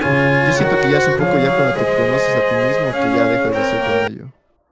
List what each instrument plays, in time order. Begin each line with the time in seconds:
0.00 double bass C#3, cello F4, horn C#5, trumpet G#5
0.56 double bass D#3, trumpet F#5
0.63 cello F#4
0.90 horn C5
1.18 double bass F3, cello G#4, horn C#5, trumpet F5
1.46 double bass F#3
1.75 double bass G#3, horn C5, trumpet D#5
2.91 double bass C#4, horn C#5, trumpet F5
3.51 double bass C4, cello A#4, trumpet G5
3.78 double bass A#3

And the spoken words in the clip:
yo siento que ya es un poco ya cuando te conoces a ti mismo que ya dejas de ser camello.